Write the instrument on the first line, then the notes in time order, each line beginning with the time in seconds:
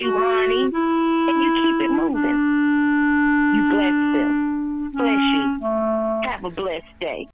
clarinet
0.00 F#4
0.70 E4
2.11 D4
4.90 C#4
5.59 A3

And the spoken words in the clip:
you, honey. And you keep it moving. You bless them. Bless you. Have a blessed day.